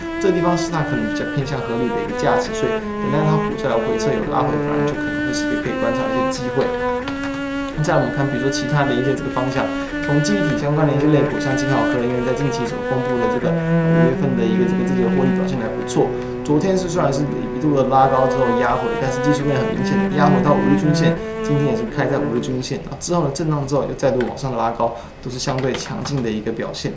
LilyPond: \new Staff \with { instrumentName = "cello" } { \time 4/4 \tempo 4 = 85 e'4 d'4 ais4 b8 a8 | gis4 a4 d4 d'4 | c'4 b4 cis'4 d'4~ | d'4 cis'4 d'4 d4 |
d'4 ais4 b4 e4 | fis2 b,2~ | b,4. b4 ais8 b8 a8 | g8 fis8 g8 e8 a4 d4 | }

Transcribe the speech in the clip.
这地方是它可能比较偏向合理的一个价值。所以等待它股价回撤有拉回，反而就可能会是一个可以观察的一些机会。再来我们看，比如说其他的一些这个方向，从记忆体相关的一些类股，像金浩科，因为在近期所公布的这个五月份的一个这个自己的获利表现还不错。昨天是虽然是一度的拉高之后压回，但是技术面很明显的压回到五日均线，今天也是开在五日均线，啊之后的震荡之后又再度往上拉高，都是相对强劲的一个表现。